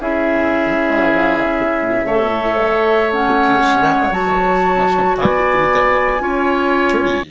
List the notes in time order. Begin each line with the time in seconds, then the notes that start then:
0.00 C#4 E4 G#4 E5
2.05 A3 A4 C#5
3.12 C#4 F#5
3.61 G#3
4.10 F#3 F#4 A5
5.17 B3 D5 G#5
6.19 C#4 F4 C#5